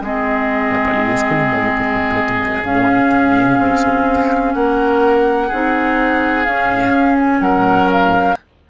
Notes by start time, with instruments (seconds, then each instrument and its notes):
0.00 bassoon G#3, clarinet C4, oboe G#4, flute D#5
2.63 clarinet C#4, bassoon C#4, flute F5
3.59 bassoon C4
4.54 bassoon A#3, oboe A#4, flute F#5
5.47 bassoon C4, clarinet D#4, oboe G#4
6.44 clarinet C#4, bassoon C#4, flute F5
7.19 flute G#5
7.40 bassoon F#3, oboe A#4, flute F#5
7.91 flute F5